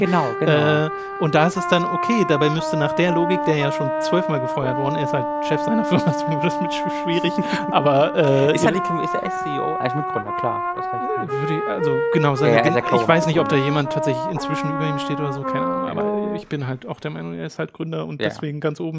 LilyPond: \new Staff \with { instrumentName = "trombone" } { \time 4/4 \tempo 4 = 117 g'2. f'4~ | f'4 dis'4 d'4 dis'4~ | dis'4 d'2.~ | d'1 |
dis'4 f'4 fis'2 | f'4 fis'4 gis'4 ais'4 | gis'8 fis'8 f'8 dis'8 cis'4 dis'4 | cis'2 c'4 gis4 | }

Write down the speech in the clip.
Ja, genau, genau. Äh, und da ist es dann okay, dabei müsste nach der Logik, der ja schon zwölfmal gefeuert worden, er ist halt Chef seiner Firma, deswegen wird das mit schwierig. Aber äh, ist, er die, ist er SEO? Als Mitgründer, klar das recht. Äh, würde ich, also genau, seine, ja, ja, ich weiß nicht, ob da jemand tatsächlich inzwischen über ihm steht oder so, keine Ahnung, ja. aber ich bin halt auch der Meinung, er ist halt Gründer und deswegen ganz oben